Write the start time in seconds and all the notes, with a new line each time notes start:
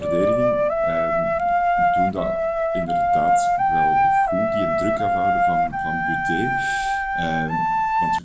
0.00 D5
0.69 E5
1.39 F5
2.14 E5
2.86 F5
3.57 G5
4.27 E5
4.97 F5
5.71 G5
7.48 A5